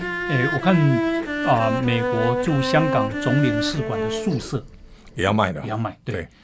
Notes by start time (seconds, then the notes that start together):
0.00 F4
0.59 E4
1.26 D4
1.57 C4
1.83 B3
2.48 C4
3.11 D4
3.75 A3